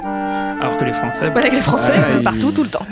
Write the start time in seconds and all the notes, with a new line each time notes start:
0.00 G3 D4 A#4 G5
0.55 A3 A4 F5
1.12 A2 C#4 E5
1.36 G4
1.64 D3 A3 F4 D5